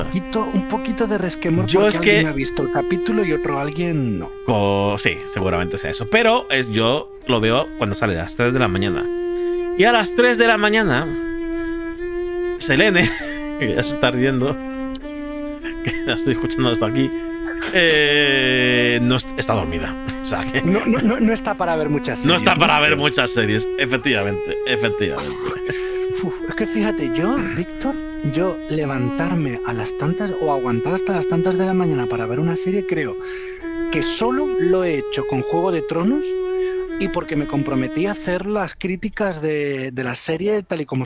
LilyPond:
\new Staff \with { instrumentName = "viola" } { \time 4/4 \tempo 4 = 50 c'4 dis'4 f'4 g'4~ | g'2 dis'4 f'4~ | f'4 e'4 f'8 e'8 d'4 | c'8 d'8 e'2 d'4 |
c'2 b4 fis'4 | gis'4 fis'4 e'4 dis'4 | cis'8 fis'2.~ fis'8 | e'8 fis'8 gis'4 fis'8. e'16 dis'4 | }